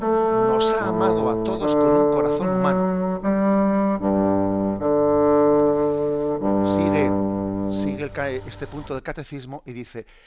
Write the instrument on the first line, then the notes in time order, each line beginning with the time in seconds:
bassoon
0.00 A3
0.79 A2
1.60 D3
2.39 F#3
3.23 G3
3.99 G2
4.79 D3
6.40 G2